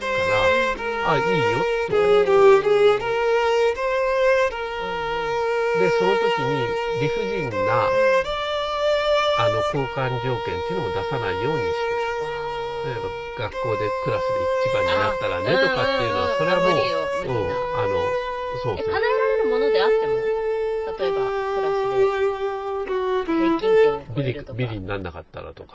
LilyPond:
\new Staff \with { instrumentName = "violin" } { \time 4/4 \tempo 4 = 80 c''4 ais'4. gis'8 g'8 gis'8 | ais'4 c''4 ais'2~ | ais'2 c''4 d''4~ | d''4 ais'2.~ |
ais'2 c''2~ | c''4 cis''2 b'4~ | b'4 a'2. | g'2~ g'8 fis'8 e'8 a'8 | }